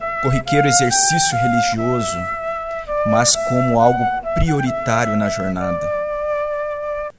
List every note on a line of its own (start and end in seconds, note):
0.00 0.43 E5
0.45 0.89 F5
0.89 1.32 G5
1.32 1.76 F5
1.76 2.86 E5
2.86 3.31 D5
3.33 3.77 E5
3.78 4.22 F#5
4.23 4.45 E5
4.45 4.57 F#5
4.58 4.66 G5
4.66 5.55 E5
5.59 7.10 D5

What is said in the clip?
corriqueiro exercício religioso, mas como algo prioritário na jornada.